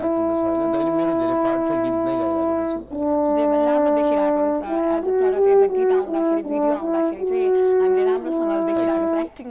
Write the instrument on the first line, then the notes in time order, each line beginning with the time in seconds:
horn
0.00 E4
2.90 D4
4.66 E4
5.02 F#4
5.34 G4
5.69 F#4
6.07 E4
6.44 D4
6.79 E4
7.18 F#4
8.21 E4